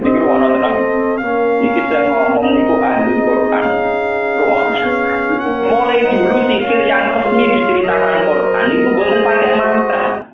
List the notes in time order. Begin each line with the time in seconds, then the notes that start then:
0.00 C4 G4 D#5
0.62 A4
1.17 A#3 C#4 A#4 F5
2.41 C4 D#4 D#5
3.02 G#4
3.60 C#4 F5
4.83 B3 C#4
5.39 A#3 A#4 F#5
6.02 D#4 C5
6.59 C#4 C#5 F5
7.22 G#3 F4
7.83 F#3 A#4 D#5
8.40 C5
8.70 A#4
8.98 G#3 G#4 C5
9.61 F#4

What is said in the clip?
ini ruang tenang. Niki saya ngomong niku ahli Quran. Ruang. Mulai dulu sihir yang resmi diceritakan Quran itu bukan pakai mantra,